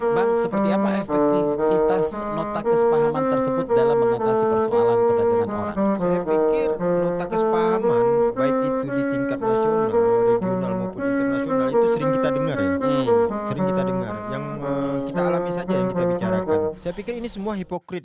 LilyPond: \new Staff \with { instrumentName = "bassoon" } { \time 4/4 \tempo 4 = 115 ais4 g4 d4 dis4 | gis4 ais4 c'4 ais4 | a4 ais4. gis8 g8 f8 | dis4 f4 a4 ais4 |
c'4 cis'4 a4 ais4 | fis4 cis'4 c'8 ais8 c'4 | cis'8 c'8 ais8 gis8 fis4 gis4 | cis4 f4 fis8 f8 fis8 dis8 | }